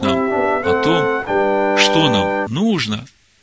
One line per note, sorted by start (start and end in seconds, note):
0.00 0.31 C4
0.00 0.29 E4
0.00 0.62 G4
0.00 0.63 E5
0.29 0.64 B3
0.29 0.60 D4
0.61 1.26 A3
0.61 1.23 C4
0.61 1.24 A4
0.61 1.25 F#5
1.26 2.47 G3
1.26 2.47 D4
1.26 2.47 B4
1.26 2.47 G5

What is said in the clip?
нам о том, что нам нужно,